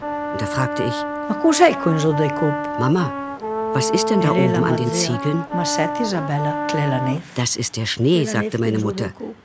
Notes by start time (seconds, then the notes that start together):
0.01 D4
1.67 C#4
2.09 D4
2.97 C#4
3.40 A3
5.10 C#4
5.49 D4
6.16 C#4
6.31 D4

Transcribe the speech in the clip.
Und da fragte ich? Mama, was ist denn da oben an den Ziegeln? Das ist der Schnee, sagte meine Mutter.